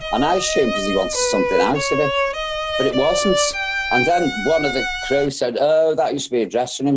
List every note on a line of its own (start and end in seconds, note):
0.00 1.14 D#5
1.14 1.73 B4
1.75 2.33 C#5
2.33 2.92 D#5
2.93 3.51 D5
3.53 4.10 G5
4.10 5.27 F#5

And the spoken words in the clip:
And I assumed because he wanted something out of it but it wasn't. And then one of the crew said, "Oh, that used to be a dressing room.